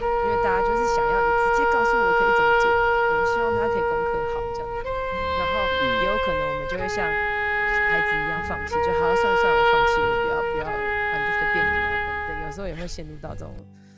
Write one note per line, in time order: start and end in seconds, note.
0.00 4.84 A#4
4.84 6.78 C5
6.78 8.71 G#4
8.71 10.64 A#4
10.65 12.59 G#4